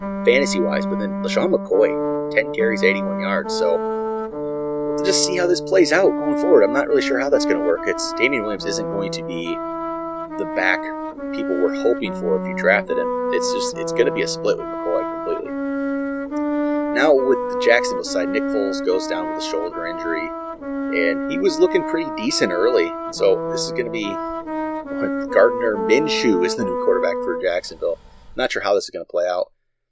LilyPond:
\new Staff \with { instrumentName = "bassoon" } { \time 4/4 \tempo 4 = 70 g2 d4 g4 | a4 d2 d'4 | cis'8 d'8 e'4 e4 e'4 | dis'4 cis'4 fis4 b4 |
e4 e'4 cis'4 d'4 | b4 cis'4 dis'4 e'4 | cis'4 dis'4 e'4 e4 | e'8 dis'8 cis'8 b8 a4 b4 | }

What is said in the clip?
fantasy wise. But then LeSean McCoy, 10 carries, 81 yards. So we'll just see how this plays out going forward. I'm not really sure how that's going to work. It's Damien Williams isn't going to be the back people were hoping for if you drafted him. It's just it's going to be a split with McCoy completely. Now with the Jacksonville side, Nick Foles goes down with a shoulder injury, and he was looking pretty decent early. And so this is going to be Gardner Minshew is the new quarterback for Jacksonville. Not sure how this is going to play out.